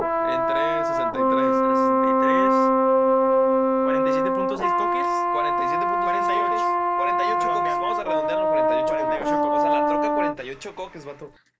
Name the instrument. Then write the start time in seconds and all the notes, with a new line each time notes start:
trombone
0.00 E4
1.13 C4
4.60 F4
8.05 D#4
9.21 D4